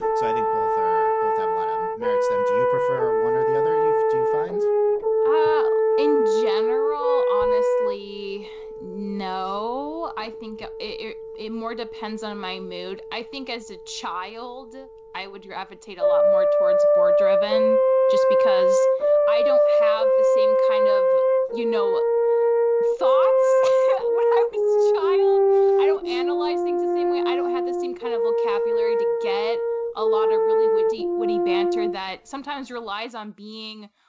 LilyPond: \new Staff \with { instrumentName = "horn" } { \time 4/4 \tempo 4 = 60 a'2 b'4 a'4~ | a'8 gis'8 a'2 b'4 | a'1~ | a'1 |
d''4. c''4. d''4 | c''4. ais'4. c''4 | ais'8 gis'8 g'4 f'2 | ais'2 a'4 f'4 | }